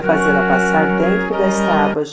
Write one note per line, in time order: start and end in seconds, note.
0.00 1.31 F#3
0.00 1.94 C#4
0.00 1.01 F#4
0.00 1.29 A#4
1.01 1.31 G#4
1.29 1.94 G3
1.29 1.94 A#4
1.29 1.94 D#5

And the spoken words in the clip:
fazê-la passar dentro das tábuas